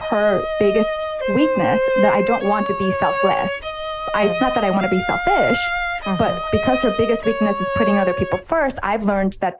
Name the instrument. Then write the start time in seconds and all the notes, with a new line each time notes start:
violin
0.00 D#5
1.20 C5
2.41 C#5
3.62 D#5
4.80 F5
6.02 D#5
7.23 C#5